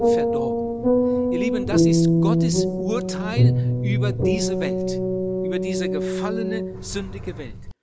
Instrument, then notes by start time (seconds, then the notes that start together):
tuba
0.00 A#3
0.83 B3
1.71 E3
2.52 F#3
3.36 B2
4.21 F#3